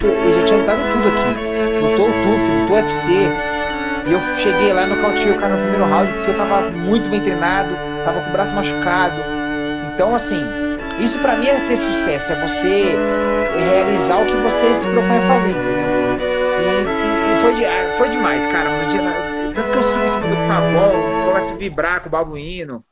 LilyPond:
<<
  \new Staff \with { instrumentName = "violin" } { \time 4/4 \tempo 4 = 89 a'4 e''4 cis''2 | fis''2 g''4 fis''4 | e''2 fis''2~ | fis''1 |
a''4. g''8 fis''4 e''4~ | e''4 d''4 cis''4 b'4 | d''4 e''4 fis''2~ | fis''4 e''4 d''4 cis''4 | }
  \new Staff \with { instrumentName = "flute" } { \time 4/4 e'2. a'4~ | a'2 b'4 fis'4 | b'4 a'2.~ | a'1~ |
a'2. b'4 | fis'4. gis'8 ais'4 fis'4 | b'4 a'2.~ | a'4 b'4 a'8 gis'8 a'4 | }
  \new Staff \with { instrumentName = "cello" } { \time 4/4 cis'4 b4 a4 e'4 | d'1~ | d'4 cis'4 d'2~ | d'1 |
e'8 d'8 e'4 d'2 | cis'4 d'8 e'8 fis'4 d'4 | fis'4 e'4 d'2~ | d'4 b4 e'2 | }
  \new Staff \with { instrumentName = "cello" } { \time 4/4 a4 gis4 a4 a,4 | d4 d'8 cis'8 b4 a4 | g4 a4 d2~ | d2. d'4 |
cis'2 d'4 gis4 | ais4 b4 fis4 b,4 | b4 cis'4 d'2~ | d'4 gis4 e4 a4 | }
>>